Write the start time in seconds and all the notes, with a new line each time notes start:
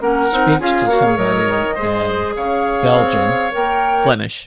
0.00 A#3 C#4 A#4 F#5
0.31 C4 D#4
0.59 C#4 F4 G#4 F5
0.85 A#3 F#4 C#5
1.05 G#4
1.16 F#3 A#4 D#5
1.47 D#3
1.75 G#3 G#4 C5
2.35 C#3 C#5 F5
2.92 C4
3.51 A#3 A#4 G5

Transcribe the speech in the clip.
speaks to somebody in Belgian. Flemish